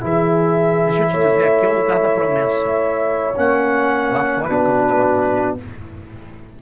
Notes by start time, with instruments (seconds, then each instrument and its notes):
0.00 tuba E3, trombone E4, horn G#4, trumpet E5
1.10 tuba A3, horn C#5
3.35 tuba A#3, trombone C#4, trumpet F#5
4.44 tuba B3, trombone D4, horn F#4, trumpet B4